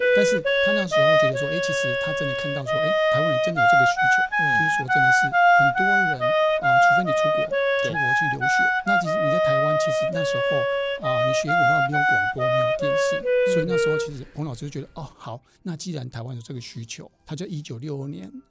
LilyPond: \new Staff \with { instrumentName = "clarinet" } { \time 4/4 \tempo 4 = 136 b'4 cis''4 dis''4 cis''4~ | cis''2 dis''2 | f''4 fis''8. gis''4~ gis''16 fis''4 | f''4 fis''4 dis''4 f''4 |
dis''4 cis''4 gis''4 fis''4 | f''8 dis''2~ dis''8 cis''4~ | cis''4 dis''4 f''4 fis''4 | dis''4 cis''4 b'4 ais'4 | }